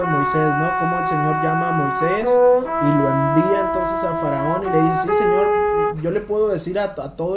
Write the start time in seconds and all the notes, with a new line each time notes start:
0.00 F#4
2.22 B3
2.65 E4
4.63 F#4
5.07 G#4